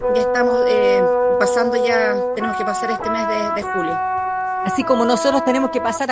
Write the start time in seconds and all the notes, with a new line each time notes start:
0.01 B3
2.39 F#4
3.01 E4
3.61 F#4
4.81 E4